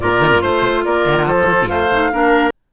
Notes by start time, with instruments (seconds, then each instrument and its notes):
0.00 bassoon A#3, clarinet F4, oboe A#4, flute D5
0.41 bassoon A3, flute C5, oboe C5
0.84 bassoon A#3, oboe A#4, flute D5
1.26 bassoon F3, oboe A4, flute C5
1.68 bassoon A3, oboe C5, flute F5
1.91 clarinet D#4
2.12 bassoon A#3, clarinet D4, oboe A#4